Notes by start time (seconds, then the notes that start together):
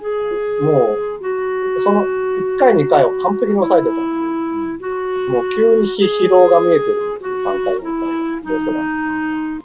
0.00 G#4
1.20 F#4
3.59 E4
4.79 F#4
5.98 G#4
7.20 F#4
7.81 E4
8.42 D#4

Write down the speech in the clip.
も う、その1回、2回を完璧に抑えてたのうんに、もう急に疲疲労が見えてるんですよ、3回、4回が、大瀬良に。